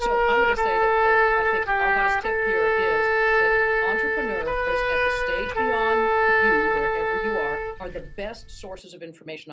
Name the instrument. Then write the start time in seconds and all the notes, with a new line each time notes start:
oboe
0.00 A#4
0.56 A4
1.66 G4
2.23 A4
4.45 B4
5.55 A4